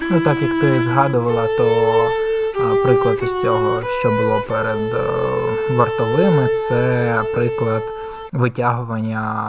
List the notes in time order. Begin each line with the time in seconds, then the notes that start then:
0.00 E4
1.28 A4
2.54 G4
3.20 F#4
3.82 B4
4.49 A4